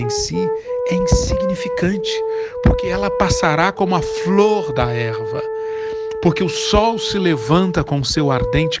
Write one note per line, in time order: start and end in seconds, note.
0.00 0.30 G#4
0.33 0.64 A4
0.64 1.27 B4
1.27 1.56 C5
1.56 1.87 B4
1.90 2.50 A4
2.50 3.74 B4
3.74 8.12 A4
8.14 8.76 B4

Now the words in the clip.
em si é insignificante, porque ela passará como a flor da erva. Porque o sol se levanta com seu ardente